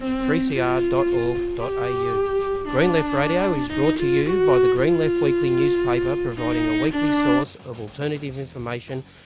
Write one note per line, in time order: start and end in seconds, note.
0.00 0.53 C4
0.54 1.59 F4
1.59 2.65 G4
2.65 3.69 D4
3.69 3.96 D#4
3.98 4.25 F4
4.26 4.76 F#4
4.76 6.36 F4
6.37 6.90 D#4
6.92 7.44 D4